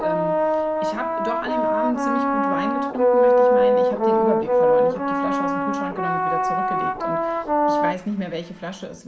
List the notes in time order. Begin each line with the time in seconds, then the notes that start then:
0.00 D#4
0.95 E4
1.46 D#4
1.94 C#4
2.94 B3
3.98 A3
4.45 B3
4.95 C#4
5.95 F#4
6.99 E4
7.45 D4